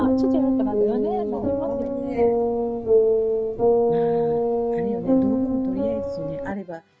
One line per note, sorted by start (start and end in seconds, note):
0.00 0.70 C4
0.70 1.42 G#3
1.43 2.15 C#4
2.15 2.85 A#3
2.85 3.57 A3
3.58 5.03 A#3
5.06 5.76 C4
5.76 6.48 C#4